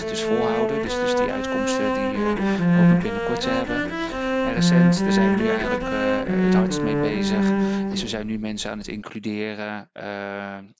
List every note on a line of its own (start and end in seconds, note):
0.00 0.86 A3
0.87 1.29 B3
1.29 2.15 C4
2.15 2.36 G#3
2.38 2.58 G3
2.58 3.01 F3
3.01 3.42 A#3
3.42 3.64 C4
3.67 3.88 D4
3.89 4.11 E4
4.11 4.54 C4
4.55 4.96 F3
4.96 5.38 G3
5.38 5.60 A3
5.62 5.81 B3
5.81 6.24 C4
6.27 6.69 F#3
6.69 7.12 D3
7.12 7.99 G3